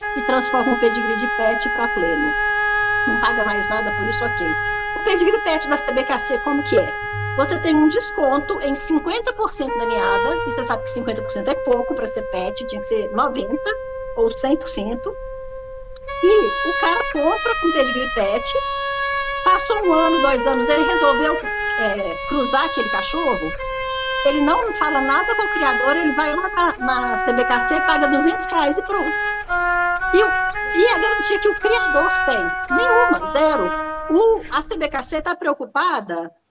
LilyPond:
\new Staff \with { instrumentName = "oboe" } { \time 4/4 \tempo 4 = 56 gis'1~ | gis'1~ | gis'4 ais'4 c''2~ | c''2. cis''4 |
dis''4 cis''4. c''8 ais'4 | gis'8 cis''4. c''4 gis'4~ | gis'4 fis'2 gis'8 f'8 | fis'8 gis'4 fis'4 f'8 dis'4 | }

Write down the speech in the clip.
e transforma o pedigree de pet para pleno. Não paga mais nada, por isso ok. O pedigree pet da CBKC, como que é? Você tem um desconto em 50% da ninhada, e você sabe que 50% é pouco para ser pet, tinha que ser 90% ou 100%. E o cara compra com pedigree pet, Passou um ano, dois anos, ele resolveu é, cruzar aquele cachorro, ele não fala nada com o criador, ele vai lá na, na CBKC, paga 200 reais e pronto. E, e a garantia que o criador tem? Nenhuma, zero. O, a CBKC está preocupada